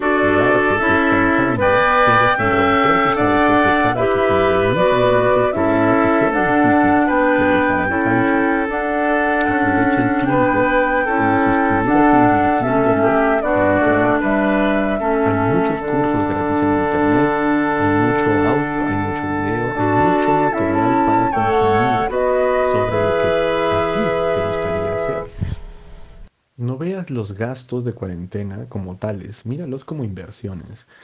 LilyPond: <<
  \new Staff \with { instrumentName = "flute" } { \time 4/4 \tempo 4 = 76 d''4 e''4 g''2 | fis''4 e''4 d''4 e''4 | fis''4 g''2 fis''4~ | fis''4 g''2 fis''4 |
e''4 d''4 e''2 | fis''1~ | fis''4 a''4 e''16 a''8. g''16 fis''8. | dis''4 e''2. | }
  \new Staff \with { instrumentName = "oboe" } { \time 4/4 a'2 d''4 e''4 | d''4 b'2 a'4~ | a'4 b'4 a'2~ | a'4 b'4 a'2~ |
a'8 g'8 fis'4 b'4 a'4~ | a'1~ | a'2. cis''4 | b'1 | }
  \new Staff \with { instrumentName = "clarinet" } { \time 4/4 fis'4 e'4 b'4 a'4~ | a'4 g'4 fis'4 e'4 | d'2 e'4 d'4~ | d'2 e'4 d'4 |
cis'4 d'2 cis'4 | d'1~ | d'4 fis'4 e'4 a'4 | fis'4 gis'2. | }
  \new Staff \with { instrumentName = "bassoon" } { \time 4/4 d'4 cis'4 b4 cis'4 | d'4 e'4 b4 cis'4 | d'4 b4 cis'4 d'4 | cis'4 b4 cis'4 d'4 |
a4 b8 a8 g4 a4 | d1~ | d4 d'4 cis'4 a4 | b4 e2. | }
>>